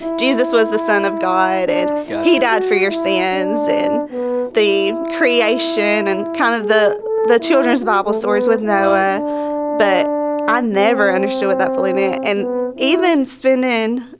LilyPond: \new Staff \with { instrumentName = "horn" } { \time 4/4 \tempo 4 = 146 e'1 | d'4 e'4 fis'4 e'4 | d'2 b4 e'4~ | e'1 |
gis'4 a'4 e'4 fis'8 a8 | b4 e'4 d'2~ | d'2 c'2~ | c'2 b4 e'4 | }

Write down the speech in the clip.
Jesus was the Son of God and Gotcha. He died for your sins and the creation and kind of the the children's Bible stories with Noah. But I never understood what that fully meant. And even spending